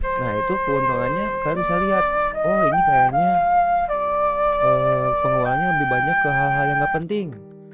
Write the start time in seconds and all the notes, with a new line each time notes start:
0.02 C5
1.55 D5
2.33 D#5
2.71 G5
3.11 F5
3.88 D5
5.44 G5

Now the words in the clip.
nah itu keuntungannya kalian bisa lihat. Oh ini kayaknya uh, pengeluarannya lebih banyak ke hal-hal yang gak penting.